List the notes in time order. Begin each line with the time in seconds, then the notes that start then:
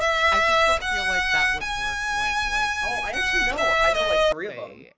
0.00 E5
0.81 F#5
1.60 G#5
3.13 F#5
3.57 E5
3.94 D#5